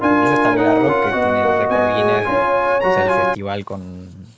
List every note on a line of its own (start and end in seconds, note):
0.00 0.56 D4
0.00 0.56 F4
0.00 1.11 A#4
0.00 0.56 G#5
0.56 0.84 D#4
0.56 0.86 D#4
0.56 1.68 F#5
0.86 1.14 C#4
0.86 1.11 F4
1.11 1.41 B3
1.11 2.23 F#4
1.11 2.24 D#5
1.41 1.69 A#3
1.69 1.95 B3
1.69 2.80 G#5
1.95 2.23 G#3
2.24 2.83 C#4
2.24 2.80 F4
2.24 3.35 C#5
2.80 3.35 F#3
2.80 3.08 F#4
2.80 3.08 A#5
3.08 3.35 F4
3.08 3.35 G#5